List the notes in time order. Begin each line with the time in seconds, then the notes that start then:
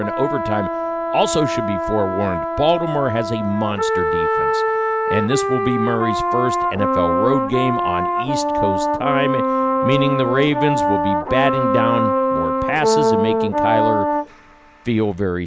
0.00 E4
3.77 A4
5.29 G4
5.99 F4
6.77 C4
7.52 F4
8.26 D4
9.00 C4
10.50 D4
11.27 C4
12.77 A3
13.51 D4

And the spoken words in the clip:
and overtime, also should be forewarned. Baltimore has a monster defense, and this will be Murray's first NFL road game on East Coast time meaning the Ravens will be batting down more passes and making Kyler feel very